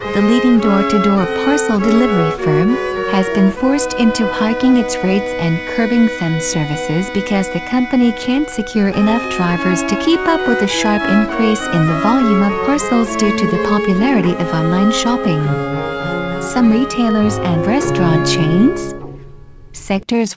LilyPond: <<
  \new Staff \with { instrumentName = "oboe" } { \time 4/4 \tempo 4 = 101 dis''4 e''4 fis''4 e''4 | cis''2 b'2 | fis''1~ | fis''2. gis''4~ |
gis''4 fis''4 gis''4 fis''4 | e''4 dis''4 cis''2 | dis''2 f''2 | dis''4. cis''2~ cis''8 | }
  \new Staff \with { instrumentName = "viola" } { \time 4/4 c''4 cis''4 dis''4 cis''4 | fis'8 b'8 ais'4 b'2~ | b'1~ | b'2. dis''4 |
cis''4. b'4 e''8 cis''8 dis''8~ | dis''8 cis''4 c''8 cis''8. c''16 cis''8 cis'8 | gis'1~ | gis'4 fis'8 f'2~ f'8 | }
  \new Staff \with { instrumentName = "horn" } { \time 4/4 gis'2 a'4 gis'4 | fis'4. e'8 dis'2~ | dis'1~ | dis'2. gis'8 fis'8 |
e'4 fis'4 e'4. dis'8 | e'8 gis'8 a'8 gis'16 fis'16 e'8 gis'4 fis'8 | c'2 cis'2~ | cis'8 ais8 c'4 gis2 | }
  \new Staff \with { instrumentName = "double bass" } { \time 4/4 gis4 cis'4 c'4 cis'8 b8 | ais8 gis8 fis4 b2~ | b1~ | b2. c'4 |
cis'4 dis'4 e'8 cis'8 ais8 c'8 | cis'4 fis8 gis8 a2 | gis2 cis8 dis8 f8 fis8 | gis4 gis,4 cis2 | }
>>